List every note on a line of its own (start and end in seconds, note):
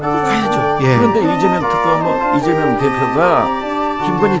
0.00 0.20 D4
0.00 0.42 A4
0.00 1.22 D5
0.00 0.40 F#5
0.20 0.40 C4
0.40 0.59 A#3
0.40 0.81 D4
0.40 0.80 G5
0.59 0.79 A3
0.79 1.18 G3
0.79 1.21 G4
0.79 1.21 A#5
1.18 1.58 C4
1.18 1.39 D4
1.18 1.61 D#5
1.18 1.61 A5
1.39 1.59 D#4
1.61 2.01 A#3
1.61 1.97 F4
1.61 2.01 D5
1.61 2.01 A#5
1.97 2.17 D#4
1.97 2.41 C5
1.97 2.41 A5
2.04 2.21 C4
2.19 2.40 D4
2.19 2.39 F4
2.40 2.60 D#4
2.40 3.99 G4
2.40 2.78 A#4
2.40 2.79 G5
2.61 2.80 D4
2.78 3.20 C4
2.78 3.18 D#5
2.78 3.19 A5
3.20 3.40 A#3
3.20 4.18 D5
3.20 3.60 A#5
3.41 3.61 C4
3.60 3.99 D4
3.60 4.39 A5
3.99 4.39 D3
3.99 4.39 F#4
4.18 4.38 C5